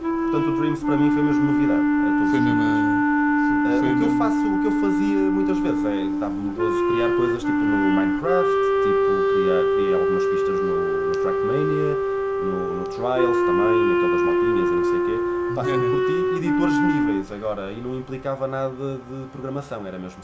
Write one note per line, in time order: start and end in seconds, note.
0.00 0.79 E4
0.79 6.54 D4
6.56 7.38 F4
7.40 8.22 D4
8.23 13.15 G4
13.15 15.60 F4
15.60 16.41 F#4
16.41 17.23 D4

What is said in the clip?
Portanto, o Dreams para mim foi mesmo novidade. Foi mesmo. Uh, o que eu faço, o que eu fazia muitas vezes é dava-me gozo criar coisas tipo no Minecraft, tipo criar, criei algumas pistas no, no Trackmania, no, no Trials também, aquele das motinhas e não sei o quê. Pá, sempre curti editores de níveis agora e não implicava nada de programação, era mesmo